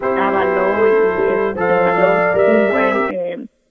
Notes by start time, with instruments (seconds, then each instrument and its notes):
0.00 tuba C4, trombone E4, horn G4, trumpet C5
0.38 tuba B3
0.75 tuba A3, horn A4
1.16 tuba G3
1.54 tuba F3, trombone A4, horn C5, trumpet F5
1.95 horn D5
2.33 tuba G3, trombone A#4, trumpet E5
2.71 tuba C4, trombone A4, horn C5
2.91 trombone G4, horn A#4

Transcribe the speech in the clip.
avaló y este, señaló un buen eh,